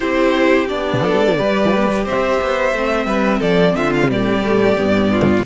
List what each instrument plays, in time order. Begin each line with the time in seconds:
0.00 cello C4, viola E4, violin G4 C5
0.67 cello B3, viola D4, violin D5
1.02 violin A4
1.37 cello G3, viola G4, violin B4
2.04 cello C4, violin C5 E5
2.41 cello B3
2.73 cello A3, viola C4
3.05 cello G3, violin B4
3.38 cello F3, violin A4 D5
3.74 cello D3, violin F4 E5
3.93 violin F5
4.08 cello G3, violin G4 D5
4.44 viola A3
4.77 cello G2, viola B3
5.12 violin F4